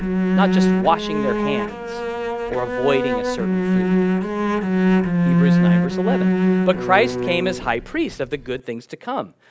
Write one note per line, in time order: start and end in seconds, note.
0.00 0.85 F#3
0.85 1.68 G#3
1.68 2.53 A#3
2.54 3.37 B3
3.37 4.21 F#3
4.21 4.61 G#3
4.61 5.04 F#3
5.04 5.88 F3
5.88 6.73 F#3
6.75 7.59 B2